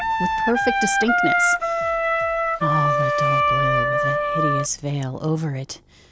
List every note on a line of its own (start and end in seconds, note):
0.00 0.52 A5
0.54 1.06 G5
1.07 1.58 F5
1.60 2.60 E5
2.60 4.66 D5